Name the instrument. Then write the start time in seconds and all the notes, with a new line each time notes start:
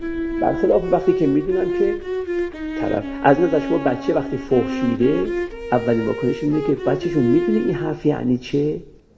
viola
0.00 E4
0.72 F#4
1.50 F4
2.01 F#4
2.25 F4
2.53 D#4
3.01 C#4
4.50 C4
5.00 C#4
5.25 F4
5.50 A#4
6.51 G#4
6.77 F#4
7.00 F4